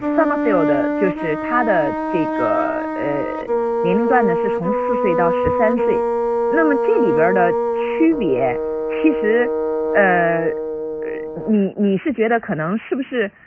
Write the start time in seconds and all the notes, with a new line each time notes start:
0.00 D4
1.15 D#4
3.46 A#3
4.61 B3
5.76 A#3
8.10 D#3